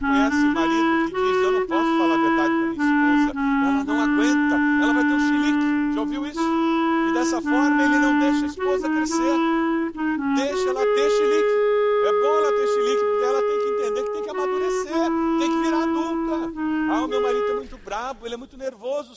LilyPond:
\new Staff \with { instrumentName = "clarinet" } { \time 4/4 \tempo 4 = 109 cis'8 d'8 e'4 fis'4 e'4~ | e'4 d'4 cis'4 d'4~ | d'2.~ d'8 e'8~ | e'4. d'2 fis'8 |
dis'8 e'4. dis'8 cis'8 fis'8 gis'8~ | gis'1~ | gis'2 fis'4 e'4~ | e'2 dis'4 gis'4 | }